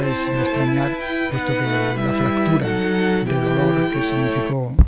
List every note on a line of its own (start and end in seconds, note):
0.00 0.32 C4
0.00 1.30 E4
0.00 0.66 C5
0.00 0.98 A5
0.36 0.50 B3
0.50 0.66 A3
0.66 1.31 E4
0.66 2.61 B4
1.00 1.32 G5
1.30 1.63 B3
1.30 1.94 D#4
1.30 1.97 F#5
1.63 1.95 A3
1.95 2.60 G3
1.95 2.61 E4
1.95 2.61 E5
2.61 3.26 F#3
2.61 3.24 D#4
2.61 3.26 A4
2.61 3.25 F#5
3.24 3.90 E3
3.24 4.53 E4
3.24 3.90 G4
3.24 4.53 G5
3.90 4.53 A3
3.90 4.53 C#5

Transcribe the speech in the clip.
es de extrañar, puesto que la fractura de dolor que significó